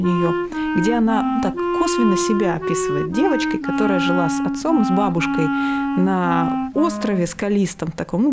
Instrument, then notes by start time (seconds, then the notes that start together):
clarinet
0.00 F4
0.48 D#4
1.04 C4
1.54 F4
2.58 F#4
3.08 D#4
3.59 C#4
4.63 C4
5.14 C#4
6.21 C4
6.71 G#3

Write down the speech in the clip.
нее, где она так косвенно себя описывает девочкой, которая жила с отцом и с бабушкой на острове скалистом таком, ну